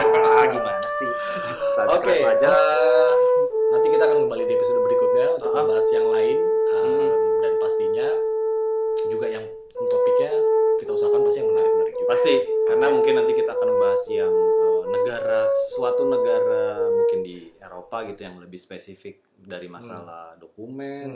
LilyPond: \new Staff \with { instrumentName = "horn" } { \time 4/4 \tempo 4 = 111 a'4 d''2 cis''8. b'16 | cis''4 b'4. a'4. | b'2 a'2~ | a'1~ |
a'2 b'4 a'4 | gis'4 a'4 b'4 a'4~ | a'4 b'4 a'4. b'8 | cis''4 b'2 ais'4 | }